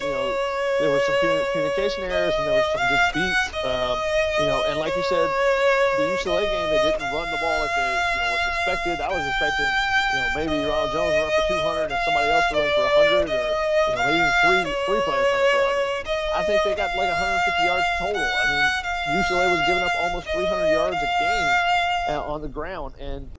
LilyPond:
\new Staff \with { instrumentName = "violin" } { \time 4/4 \tempo 4 = 86 cis''2. dis''4 | f''8 fis''8 dis''2 cis''4~ | cis''4 dis''4 f''2~ | f''4 g''2 dis''4~ |
dis''4 f''4 d''4 dis''4 | f''4 cis''2 dis''4 | f''2 fis''4 f''4~ | f''4 dis''4 f''2 | }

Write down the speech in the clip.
You know, there were some communication errors and there were some just beats. Um, you know, and like you said, the UCLA game, they didn't run the ball like they you know was expected. I was expecting you know, maybe Ronald Jones will run for 200 and somebody else to run for 100, or you know, maybe three three players running for 100. I think they got like 150 yards total. I mean, UCLA was giving up almost 300 yards a game uh, on the ground, and